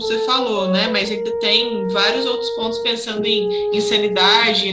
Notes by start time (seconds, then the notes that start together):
0.00 A4
0.33 B4
0.53 C#5
0.83 B4
1.03 A#4
3.09 G#4